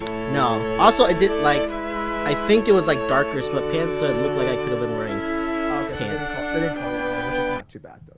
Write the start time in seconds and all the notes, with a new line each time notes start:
0.00 A2 E4 A4 C#5
0.83 A3
1.27 D5
1.67 G#3 B4 E5
2.53 A3 A4 C#5
3.36 D3 F#4 D5
5.04 C#4 E4 E5
5.90 D4 F#5
6.75 B3 B4 G5